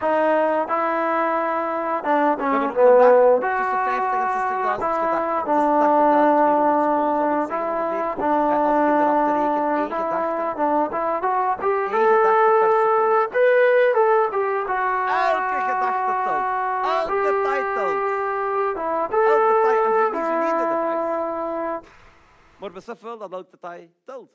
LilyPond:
\new Staff \with { instrumentName = "trombone" } { \time 4/4 \tempo 4 = 88 dis'4 e'2 d'8 cis'8 | b4 fis'2 e'4 | d'2. e'4 | d'2~ d'8 e'4 d'8 |
e'8 fis'8 g'8 a'2 b'8~ | b'8 a'8 g'8 fis'2~ fis'8~ | fis'4 g'2~ g'8 e'8 | a'4. e'2~ e'8 | }